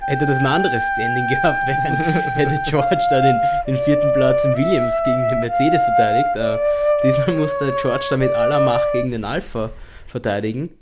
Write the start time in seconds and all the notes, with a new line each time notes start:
0.00 G5
2.73 F5
3.64 D5
4.54 E5
5.46 F5
6.38 D5
7.26 C#5
8.18 D5